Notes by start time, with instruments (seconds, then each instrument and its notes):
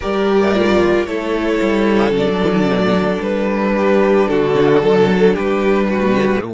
0.00 cello G3, viola G4, violin A#4 D5
0.54 viola F4
1.06 cello A3, viola E4, violin A4 C#5
1.61 cello G3
2.10 cello F#3
2.16 viola D4, violin D5
3.20 cello G3, violin B4
3.77 violin G4
4.28 cello D3, violin F#4 A4
4.82 cello F#3, violin A4
5.33 cello G3, violin G4 B4
5.89 violin F#4